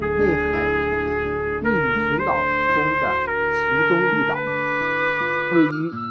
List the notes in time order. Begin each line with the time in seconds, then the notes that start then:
0.01 G#4
1.64 A#4
2.18 C5
3.27 A#4
4.34 B4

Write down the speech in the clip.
内海一羽群岛中的其中一岛，位于